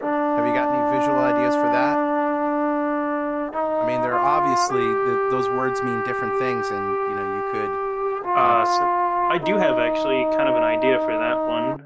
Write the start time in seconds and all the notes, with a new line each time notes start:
0.01 D4
3.52 D#4
4.11 F4
4.70 G4
8.24 F4
9.41 D#4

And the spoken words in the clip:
Have you got any visual ideas for that? I mean, there are obviously the, those words mean different things, and you know, you could. Uh, so I do have actually kind of an idea for that one.